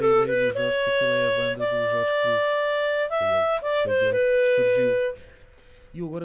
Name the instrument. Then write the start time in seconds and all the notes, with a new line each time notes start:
clarinet
0.00 A4
0.27 B4
0.54 C#5
1.58 D5
3.09 E5
3.61 D5
3.87 C5
4.12 B4